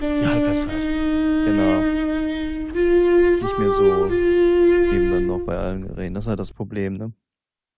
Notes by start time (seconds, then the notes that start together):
0.00 D4
0.67 D#4
2.74 F4
3.41 G4
4.08 F4